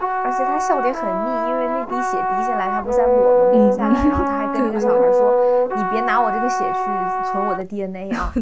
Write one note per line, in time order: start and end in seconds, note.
0.00 0.92 F#4
0.92 1.87 E4
1.89 2.84 F#4
2.84 3.77 B3
3.77 4.73 C#4
4.80 5.70 B3
5.70 7.60 F#4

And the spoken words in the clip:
而且他笑点很密，因为那滴血滴下来，他不是在抹吗？抹不下来， 然后他还跟那个小孩说：“你别拿我这个血去存我的 DNA 啊！